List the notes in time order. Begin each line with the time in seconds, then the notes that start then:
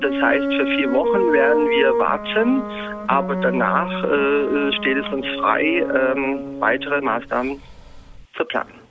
0.00 C#4
1.01 A#3
2.06 G#3
3.08 F#3
4.15 G#3
5.15 C#3